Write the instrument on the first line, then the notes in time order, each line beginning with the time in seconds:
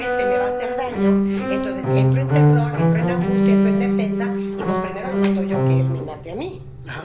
double bass
0.00 B3
0.94 G3
1.39 C4
1.84 C3
2.30 D3
2.77 E3
3.01 F3
3.21 G3
4.64 F#3
5.09 G3
5.53 C3